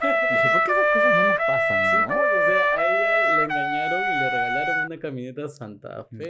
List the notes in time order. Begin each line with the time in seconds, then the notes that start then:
0.00 E5
0.68 D5
1.38 E5
2.09 D5
2.77 E5
3.49 F#5